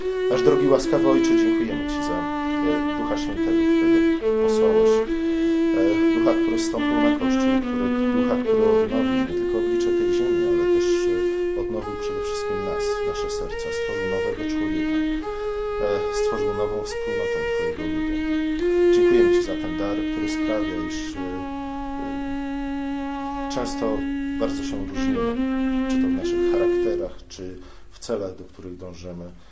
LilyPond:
\new Staff \with { instrumentName = "viola" } { \time 4/4 \tempo 4 = 71 fis'4 e'4 d'2 | e'4 a4 e'2 | d'8 c'8 b4 a8 c'8 f'4~ | f'2 gis'2 |
ais'4 dis'4 gis'2 | ais'4 dis'4 f'4 dis'4~ | dis'4 cis'2.~ | cis'4. c'16 ais16 c'4 f'4 | }